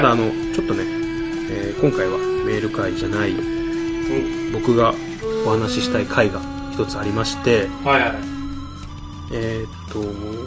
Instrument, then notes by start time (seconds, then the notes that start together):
viola
0.00 E4
1.73 F#4
2.58 E4
5.20 A3
5.62 B3
6.06 C#4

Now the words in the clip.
ただあのちょっとね、えー今回はメール会じゃないうん僕がお話ししたい回が一つありまして、はいはい。えーっと